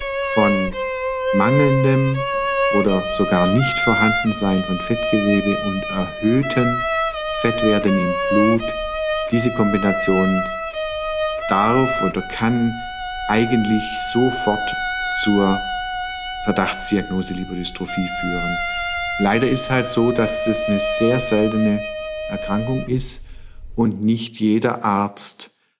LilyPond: \new Staff \with { instrumentName = "violin" } { \time 4/4 \tempo 4 = 84 cis''4 c''2 cis''4 | dis''4 f''4 dis''2~ | dis''4 e''4 dis''4 cis''4 | dis''4 e''2 dis''4 |
e''4 fis''2.~ | fis''1~ | fis''4 f''2 dis''4~ | dis''1 | }